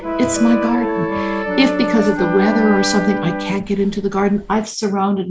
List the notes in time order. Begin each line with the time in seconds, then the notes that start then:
0.00 G#3 E4 B4 E5
0.34 D5
0.70 A3 A4 C#5
1.08 G3
1.44 F#3 D4 D5
2.16 G3 G4 B4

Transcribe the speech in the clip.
it's my garden. If because of the weather or something I can't get into the garden, I've surrounded